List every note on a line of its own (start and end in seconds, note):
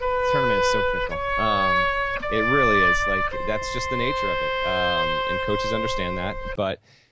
0.00 1.09 B4
1.10 2.19 C#5
2.21 3.30 D5
3.31 6.56 C5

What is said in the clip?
the tournament is so fickle. Um, it really is like that's just the nature of it, um, and coaches understand that. But